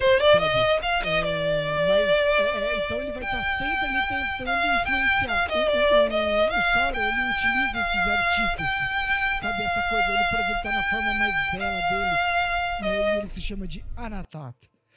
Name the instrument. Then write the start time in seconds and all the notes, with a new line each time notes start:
violin
0.00 C5
0.20 D5
0.38 D#5
0.82 F5
1.03 D#5
1.23 D5
3.21 G5
4.46 F5
4.85 G5
5.28 F5
5.48 D#5
5.68 D5
6.09 D#5
6.50 F5
6.93 G5
7.73 F5
8.58 G5
9.42 F5
10.63 G5
11.59 F5
12.82 D#5